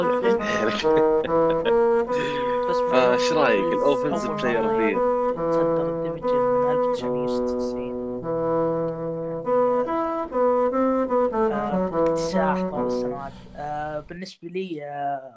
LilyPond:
\new Staff \with { instrumentName = "bassoon" } { \time 4/4 \tempo 4 = 146 b8 ais8 gis4 dis4 e4 | ais4 b2.~ | b2 gis4 a4 | b4 e2 b4~ |
b4 b,2. | e2. b4 | e'4 b4 c'4 b8 a8 | gis8 fis8 e4 fis4 b,4 | }